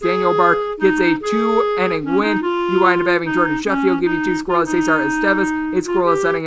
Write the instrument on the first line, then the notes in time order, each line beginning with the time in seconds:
clarinet
0.01 G#4
0.78 D#4
1.20 G#4
2.02 C#4
2.21 D#4
2.41 F4
3.22 D#4
3.63 C#4
4.02 D#4
4.46 F4
4.63 D#4
5.84 F4
6.04 G4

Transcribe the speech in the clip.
Daniel Bard gets a two inning win. You wind up having Jordan Sheffield give you two scoreless, Cesar Estevez, a scoreless inning